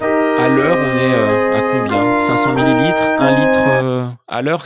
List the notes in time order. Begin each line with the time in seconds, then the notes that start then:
0.00 D#4 G4 A#4 D#5
0.62 C4 C5
1.27 G#4
1.89 D4 F4 A#4 F5
2.56 D#4 G5
3.18 C4 C5 G#5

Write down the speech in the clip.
À l'heure, on est euh, à combien? 500 millilitres, 1 litre euh, à l'heure?